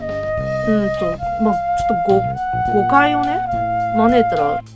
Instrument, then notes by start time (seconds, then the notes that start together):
flute
0.00 D#5
1.17 F5
2.32 F#5
3.46 F5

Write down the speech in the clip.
うんとまあちょっと誤誤解をね招いたら